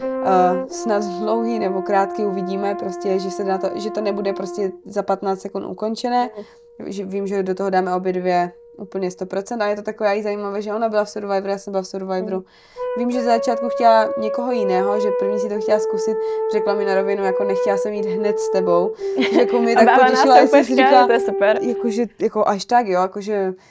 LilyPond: \new Staff \with { instrumentName = "horn" } { \time 4/4 \tempo 4 = 87 c'4 f'2.~ | f'2. ais'4~ | ais'1~ | ais'1~ |
ais'2~ ais'8 b'8 cis''4~ | cis''4 b'4. a'4.~ | a'4 b'4 a'4. g'8~ | g'4 a'4 g'2 | }